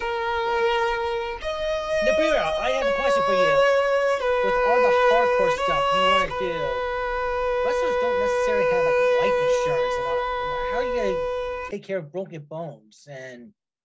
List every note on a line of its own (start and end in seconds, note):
0.00 1.38 A#4
1.41 2.81 D#5
2.81 4.20 C#5
4.20 5.57 B4
5.57 6.27 C#5
6.29 11.70 B4